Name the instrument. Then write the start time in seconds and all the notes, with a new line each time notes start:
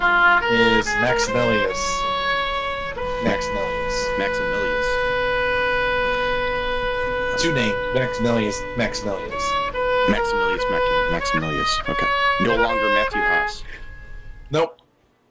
oboe
0.00 F4
0.41 A#4
0.85 G#4
1.08 A#4
1.26 C5
1.68 C#5
2.96 B4
9.30 C#5
9.73 B4
10.15 A#4
10.57 B4
11.19 C#5
11.41 D#5
11.84 C#5
12.47 C5
12.56 A#4
12.68 C5
13.11 G#4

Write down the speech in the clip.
is Maximilius. Maximilius. Maximilius. Two names. Maximilius. Maximilius. Maximilius Mac- Maximilius. Okay. No longer Matthew Haas. Nope.